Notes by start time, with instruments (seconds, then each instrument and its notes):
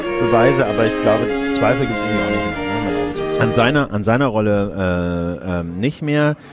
0.00 cello A#3, viola F4, violin A#4 C#5
0.64 cello C4, viola D#4, violin G#4 D#5
1.27 viola C#4, cello C#4, violin F5
1.89 cello G#3, viola D#4, violin C5
2.53 cello A#3, viola D4, violin A#4
2.86 violin G#4
3.12 cello D#3, viola A#3, violin G4 D#5